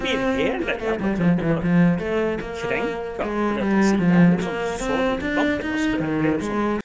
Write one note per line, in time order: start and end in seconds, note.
0.00 0.58 C4
0.62 0.79 A#3
0.79 0.99 A3
1.00 1.18 G3
1.18 1.38 F3
1.41 1.61 E3
1.62 1.98 F3
1.98 2.38 A3
2.40 3.20 A#3
3.23 3.60 G#3
3.60 3.98 G3
3.98 4.38 F3
4.41 4.79 A#3
4.79 5.19 C4
5.20 5.60 D4
5.61 5.99 D#4
5.99 6.39 D#3
6.41 6.81 G#3